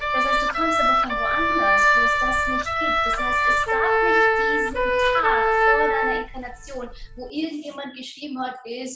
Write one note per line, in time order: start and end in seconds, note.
0.00 0.52 D5
0.53 1.06 E5
1.08 2.65 D5
2.65 3.17 E5
3.17 3.66 D5
3.66 4.71 A4
4.75 5.22 B4
5.22 6.27 A4